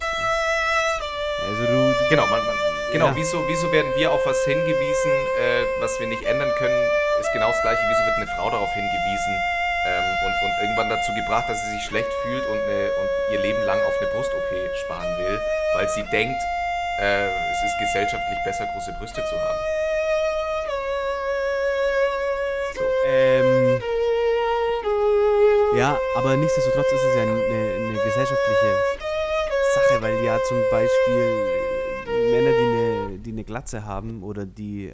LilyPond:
\new Staff \with { instrumentName = "violin" } { \time 4/4 \tempo 4 = 58 e''4 d''2 c''4~ | c''2 d''4 e''4 | f''2.~ f''8 cis''8~ | cis''2~ cis''8 dis''4 f''8~ |
f''2~ f''8 dis''4. | cis''2 c''4 ais'4 | gis'4 c''2 cis''4 | dis''8 cis''8 c''2 ais'4 | }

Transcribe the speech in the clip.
So. Also du, du genau, man, man, genau Ja. wieso, wieso werden wir auf was hingewiesen, äh, was wir nicht ändern können, ist genau das gleiche, wieso wird eine Frau darauf hingewiesen ähm, und, und irgendwann dazu gebracht, dass sie sich schlecht fühlt und, eine, und ihr Leben lang auf eine Brust-OP sparen will, weil sie denkt, äh, es ist gesellschaftlich besser, große Brüste zu haben. So. Ähm, ja, aber nichtsdestotrotz ist es ja, Ja. Eine, eine gesellschaftliche Sache, weil ja zum Beispiel äh, Männer, die eine, die eine Glatze haben oder die